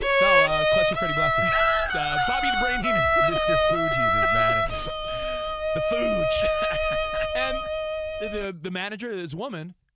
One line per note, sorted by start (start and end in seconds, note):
0.02 0.47 C#5
0.47 0.94 D#5
0.94 1.87 E5
1.89 2.83 F#5
2.83 3.30 E5
3.30 3.75 D#5
3.75 4.69 E5
4.69 8.44 D#5